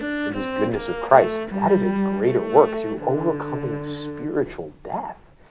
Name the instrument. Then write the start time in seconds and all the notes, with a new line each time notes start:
cello
0.00 D4
0.33 C4
0.74 A#3
1.10 A3
1.51 G3
2.24 A3
2.97 D3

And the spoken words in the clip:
and just goodness of Christ, that is a greater work because you're overcoming spiritual death.